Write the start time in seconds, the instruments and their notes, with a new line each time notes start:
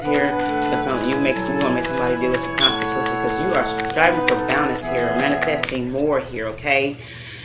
0.00 bassoon B3, clarinet D4, oboe B4, flute F#5
0.45 bassoon A3
0.87 bassoon G#3, clarinet E4, flute G#5
1.33 bassoon F#3, oboe A4
1.77 bassoon E3, oboe B4
2.19 oboe C#5
2.63 bassoon A3, flute F#5
3.93 bassoon B3, clarinet D#4, oboe B4
4.36 oboe A4
4.80 bassoon E3, clarinet B3, oboe G#4, flute E5